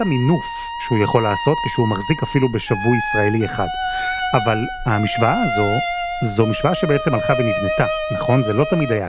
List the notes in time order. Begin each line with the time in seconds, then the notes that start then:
0.00 A#5
2.66 G#5
3.40 F#5
4.90 F5
6.39 D#5